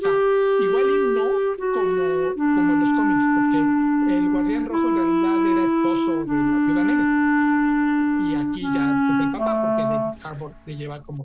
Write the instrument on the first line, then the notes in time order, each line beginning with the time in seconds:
clarinet
0.00 G4
1.58 F#4
2.36 D4
4.69 E4
6.24 D4
8.59 C#4
9.36 A3